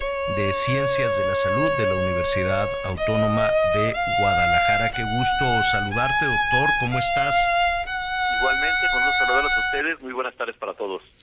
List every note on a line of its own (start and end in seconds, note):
0.00 2.94 C#5
2.97 3.93 D#5
3.93 4.91 F5
4.93 5.90 F#5
5.90 6.89 G#5
6.91 7.86 F5
7.86 9.81 F#5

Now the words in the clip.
de Ciencias de la Salud de la Universidad Autónoma de Guadalajara. Qué gusto saludarte, doctor. ¿Cómo estás? Igualmente, con unos saludos a ustedes, muy buenas tardes para todos.